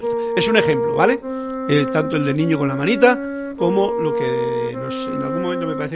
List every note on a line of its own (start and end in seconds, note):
0.00 1.18 A#3
1.21 2.37 C4
2.37 3.55 C#4
3.57 4.71 A#3
4.71 5.89 C4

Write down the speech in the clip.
esto. Es un ejemplo, ¿vale? Tanto el del niño con la manita como lo que nos, en algún momento me parece